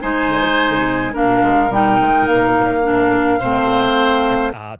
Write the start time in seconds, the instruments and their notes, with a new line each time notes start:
0.00 bassoon G#3, clarinet D#4, oboe C5, flute G#5
1.12 bassoon A#3, clarinet D4, oboe A#4, flute F5
1.42 bassoon G#3
1.70 bassoon G3, clarinet D#4, flute G5
2.00 bassoon G#3
2.26 bassoon A#3, flute F5
2.83 clarinet D4
3.39 bassoon A3, clarinet C4, oboe C5